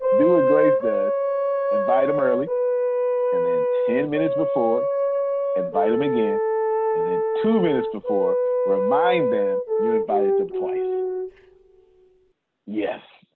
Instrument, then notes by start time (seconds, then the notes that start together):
horn
0.00 C5
0.80 C#5
2.46 B4
4.12 C#5
5.72 A4
8.03 B4
9.67 A4
10.08 G4
10.49 F#4